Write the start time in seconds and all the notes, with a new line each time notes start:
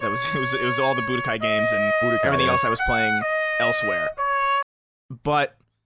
0.00 C#5
1.40 D#5
2.29 C#5
2.78 F#5
3.21 D#5
4.17 C#5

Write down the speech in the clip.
That was it was it was all the Budokai games and Budokai, everything yeah. else I was playing elsewhere. But